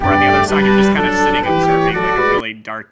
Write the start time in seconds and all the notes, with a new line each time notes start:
0.00 G2 B3 G4 D5
0.26 A3
0.46 G3 D4 B4
0.95 F#3 D4 A4
1.42 E3 G4 B4
1.67 C#5
1.89 F#3 F#4 A4 D5
2.16 G#3 B4